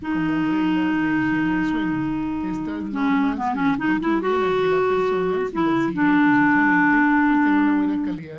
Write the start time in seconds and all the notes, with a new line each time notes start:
0.02 D#4
2.92 C#4
3.36 B3
3.54 C#4
3.78 D#4
4.00 E4
4.21 F#4
5.52 E4
5.93 D4